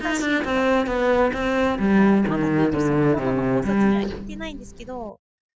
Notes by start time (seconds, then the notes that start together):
0.00 D#4
0.20 D4
0.44 C4
0.86 B3
1.33 C4
1.79 G3
2.27 D#3
2.73 D3
3.17 C3
3.64 G3